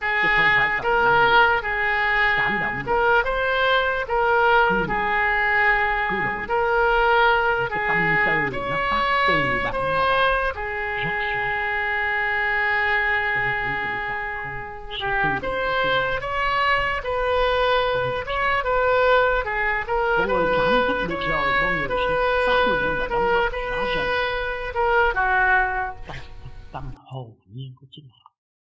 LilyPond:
\new Staff \with { instrumentName = "oboe" } { \time 4/4 \tempo 4 = 74 gis'4 ais'4 gis'4. ais'8 | c''4 ais'4 gis'2 | ais'4. gis'4 cis''4. | c''4 gis'2.~ |
gis'2~ gis'8 g'8 c''4 | cis''4 b'4. cis''8 b'4 | gis'8 ais'8 b'4 cis''4 b'4~ | b'8 ais'8 b'4. ais'8 fis'4 | }